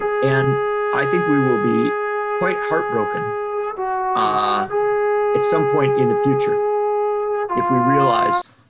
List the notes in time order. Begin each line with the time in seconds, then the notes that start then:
0.00 G#4
3.77 F#4
4.69 G#4
7.48 F4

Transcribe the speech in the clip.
and I think we will be quite heartbroken uh, at some point in the future if we realize